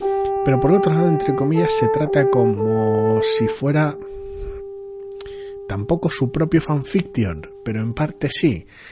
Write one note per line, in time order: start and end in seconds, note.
0.00 1.54 G4
1.54 2.05 A4
2.06 2.56 G4
2.56 3.59 A4
3.59 8.71 G4